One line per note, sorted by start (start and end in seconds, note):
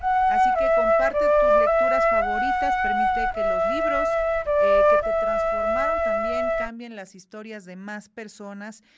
0.00 0.55 F#5
0.55 1.11 E5
1.12 1.66 D5
1.66 2.21 E5
2.21 3.32 F#5
3.33 4.44 E5
4.45 5.01 D5
5.01 6.68 E5